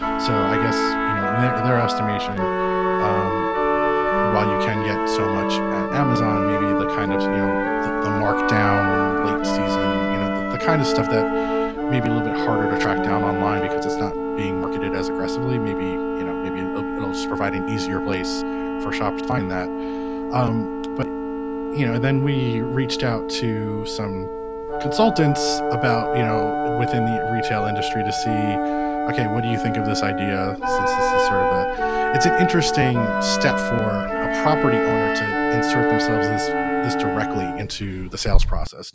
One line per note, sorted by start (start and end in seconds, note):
0.00 1.16 A3
0.00 1.16 C#4
0.00 2.32 E4
0.00 1.18 A4
1.18 2.35 G#3
1.18 2.37 B3
1.18 2.35 B4
2.35 3.53 F#3
2.35 3.25 F#4
2.35 7.07 A4
2.35 3.52 C#5
3.26 3.51 E4
3.51 4.10 D3
3.51 4.69 F#4
3.51 4.70 D5
4.10 4.69 G3
4.70 5.28 A3
4.70 5.88 E4
4.70 5.88 C#5
5.31 5.89 G3
5.88 6.47 F#3
5.88 10.59 D4
5.88 7.05 D5
6.47 7.05 D3
7.05 7.64 G3
7.05 8.21 G4
7.05 7.63 B4
7.63 8.23 A3
7.63 8.22 C#5
8.21 8.82 B3
8.21 9.38 F#4
8.21 9.37 D5
8.84 9.41 A3
9.37 10.58 G3
9.37 10.58 B4
9.37 11.73 E5
10.58 11.76 A3
10.58 11.74 C#4
10.58 30.58 A4
11.74 12.35 D3
11.74 14.09 D4
11.74 14.10 F#5
12.35 12.94 E3
12.94 13.53 F#3
13.53 14.11 D3
14.10 24.67 A3
14.10 24.70 C#4
14.10 24.68 E5
24.67 28.20 D3
24.67 34.11 D4
24.67 30.58 F#5
28.23 29.41 D4
29.44 30.59 C#4
30.59 31.76 B3
30.59 31.78 B4
30.59 31.74 G5
31.74 32.93 A3
31.74 32.93 F#4
31.74 32.91 F#5
32.93 34.11 G3
32.93 34.08 B4
32.93 35.28 E5
34.08 35.30 A3
34.08 35.28 C#4
34.08 37.61 A4
35.29 37.67 D3
35.29 36.45 D4
35.29 37.64 F#5
36.45 37.63 C#4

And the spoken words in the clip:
So I guess you know in their their estimation. Um, while you can get so much at Amazon, maybe the kind of you know the, the markdown late season, you know the, the kind of stuff that maybe a little bit harder to track down online because it's not being marketed as aggressively. Maybe you know maybe it'll, it'll just provide an easier place for shoppers to find that. Um, but you know, then we reached out to some consultants about you know within the retail industry to see okay what do you think of this idea since this is sort of a it's an interesting step for a property owner to insert themselves this this directly into the sales process.